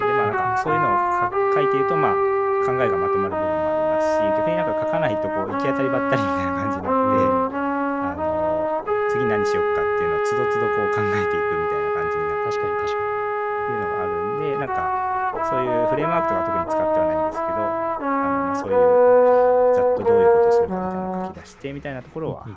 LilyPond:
\new Staff \with { instrumentName = "trombone" } { \time 4/4 \tempo 4 = 90 gis'8 fis'8 f'4 g'2~ | g'4 dis'2.~ | dis'16 cis'2 c'4 cis'8.~ | cis'16 dis'4 gis'2~ gis'8.~ |
gis'1~ | gis'2 fis'4 e'8 dis'8 | e'4 dis'4 e'4 cis'4 | b2 ais4 fis4 | }